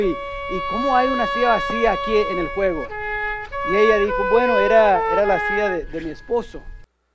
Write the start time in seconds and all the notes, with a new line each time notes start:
0.00 C#5
2.89 G#4
3.51 C#5
4.07 B4
4.92 A4
5.22 G#4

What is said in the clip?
Y, y, cómo hay una silla vacía aquí en el juego? Y ella dijo, bueno, era, era la silla de, mi esposo,